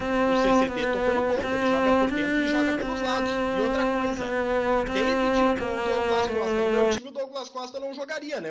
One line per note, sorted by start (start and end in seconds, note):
0.00 0.68 C4
0.68 1.37 B3
1.43 2.09 C4
2.09 2.79 D4
2.81 4.17 C4
4.17 4.86 B3
4.87 5.57 C4
5.58 6.28 A#3
6.28 6.97 A3